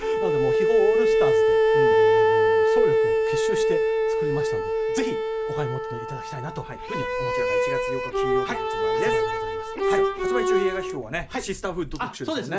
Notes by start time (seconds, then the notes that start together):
0.00 A4
6.87 B4
8.11 G4
8.52 A4
9.78 G4
10.18 F#4